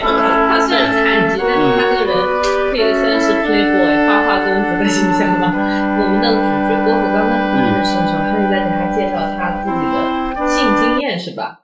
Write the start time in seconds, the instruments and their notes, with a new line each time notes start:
0.00 bassoon A3, clarinet C#4, oboe E4, flute A4
0.69 oboe A4, flute E5
1.36 bassoon A#3, clarinet F#4, oboe C#5, flute F#5
2.04 bassoon B3, oboe B4, flute D5
2.40 clarinet G4
2.75 bassoon C#4, clarinet F#4, oboe A4, flute E5
3.09 clarinet E4
3.42 bassoon D4, clarinet D4, flute F#5
4.83 bassoon F#3, flute A5
5.51 bassoon G3, oboe B4, flute G5
9.64 bassoon C4, clarinet E4, oboe C5
10.35 bassoon B3, clarinet D4, oboe D5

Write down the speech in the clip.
他虽然残疾，但是他这个人 可以算是 playboy 花花公子的形象吧。我们的主角沟口刚刚去跟他认识的时候，他就在给他介绍他自己的性经验，是吧？